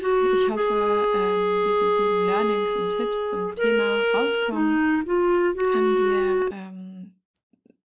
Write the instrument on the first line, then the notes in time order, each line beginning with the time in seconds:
clarinet
0.00 F#4
0.54 G#4
3.57 A#4
4.52 D#4
5.05 F4
5.54 F#4